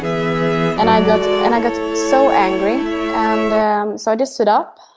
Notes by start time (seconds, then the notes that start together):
0.00 E3 B3 G#4 E5
0.76 F#3 F#4 A4 D5
1.18 G#3
1.51 A3 E4 C#5
2.85 C#5 E5